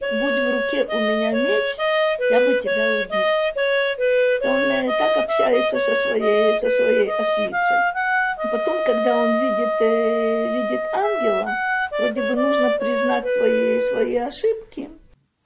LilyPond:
\new Staff \with { instrumentName = "clarinet" } { \time 4/4 \tempo 4 = 136 cis''2 dis''4 cis''4 | dis''4 b'4 cis''4 dis''4 | cis''4 b'4 cis''4 dis''4 | e''8 dis''8 cis''4 dis''4 b'4 |
dis''4 f''4 fis''4 dis''4~ | dis''1~ | dis''4 e''4 fis''4 d''8 cis''8 | d''4 cis''4 b'2 | }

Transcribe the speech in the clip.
«Будь в руке у меня меч, я бы тебя убил». То он э, так общается со своей, со своей ослицей. Потом, когда он видит, э, видит ангела, вроде бы нужно признать свои, свои ошибки.